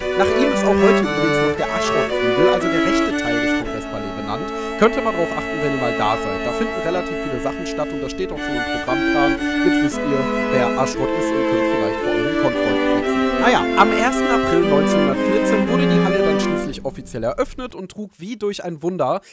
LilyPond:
<<
  \new Staff \with { instrumentName = "violin" } { \time 4/4 \tempo 4 = 115 d''4. e''8 fis''4 e''4 | d''4 e''4 fis''4 e''4~ | e''1~ | e''1 |
fis''4 g''4 fis''4 e''4~ | e''4 c''2 d''4~ | d''4 e''4 f''4 e''4 | d''4 c''4 d''2 | }
  \new Staff \with { instrumentName = "violin" } { \time 4/4 b'4. cis''8 d''4 cis''4 | b'4 a'2.~ | a'1~ | a'1~ |
a'2. b'4~ | b'4 a'2. | g'2 f'4 g'4~ | g'8 f'8 dis'4 gis'4 g'8 f'8 | }
  \new Staff \with { instrumentName = "viola" } { \time 4/4 fis'4 g'4 a'4. g'8 | fis'4 e'4 d'4 cis'4~ | cis'1~ | cis'1 |
d'4 e'4 d'4 b4~ | b4 e'2 f'8 e'8 | d'4 c'8 b8 c'2 | b4 c'2 b4 | }
  \new Staff \with { instrumentName = "cello" } { \time 4/4 b8 a8 g4 d4 a4 | b4 cis'4 d'4 a4~ | a1~ | a1 |
d'4 cis'4 d'4 gis4~ | gis4 a2 d'4 | b4 c'4 a4 c'4 | g4 gis8 g8 f4 g4 | }
>>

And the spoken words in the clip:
Nach ihm ist auch heute übrigens noch der Aschrott-Flügel, also der rechte Teil des Kongresspalais benannt. Könnt ihr mal drauf achten, wenn ihr mal da seid. Da finden relativ viele Sachen statt und das steht auch so im Programmplan. Jetzt wisst ihr, wer Aschrott ist und könnt vielleicht vor euren Konfreunden flexen. Naja, am 1. April 1914 wurde die Halle dann schließlich offiziell eröffnet und trug wie durch ein Wunder